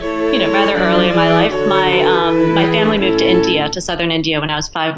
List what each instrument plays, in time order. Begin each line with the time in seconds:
0.00 cello A3, viola E4, violin A4 C#5
0.38 cello G#3
0.72 cello F#3, viola D4, violin D5
1.11 cello E3, viola E4, violin G#4
1.48 cello D3, viola F#4, violin A4 C#5
1.90 violin B4
2.21 cello E3, viola E4
2.60 violin G#4
2.82 viola D4
2.97 cello A2, viola C#4, violin E4 A4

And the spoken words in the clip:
you know, rather early in my life. My, um, my family moved to India, to southern India when I was five